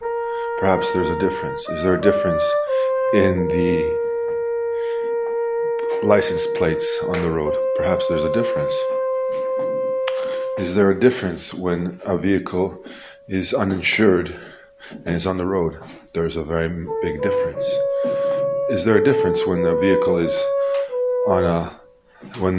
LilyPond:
\new Staff \with { instrumentName = "horn" } { \time 4/4 \tempo 4 = 89 ais'2~ ais'8 dis''8 d''4 | c''4 ais'2.~ | ais'2. c''4~ | c''1 |
cis''1~ | cis''1~ | cis''4 a'8 b'8 cis''2 | a'4 b'4 cis''4 b'4 | }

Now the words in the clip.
Perhaps there's a difference. Is there a difference in the license plates on the road? Perhaps there's a difference. Is there a difference when a vehicle is uninsured and is on the road? There's a very big difference. Is there a difference when the vehicle is on a when